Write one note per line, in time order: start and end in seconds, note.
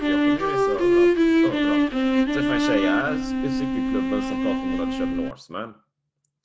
0.00 0.38 D4
0.39 0.77 G4
0.79 1.16 F4
1.16 1.51 E4
1.51 1.88 D4
1.91 2.26 C4
2.26 3.02 D4
3.05 5.31 C4